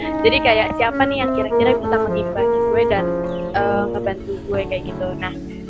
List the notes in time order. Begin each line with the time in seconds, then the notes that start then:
0.00 D#4
0.88 C#4
1.17 C4
1.49 A#3
1.82 A3
2.07 F3
2.35 A#3
2.95 F3
3.53 A#2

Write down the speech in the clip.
Jadi kayak siapa nih yang kira-kira bisa mengimbangi gue dan uh, ngebantu gue? Kayak gitu. Nah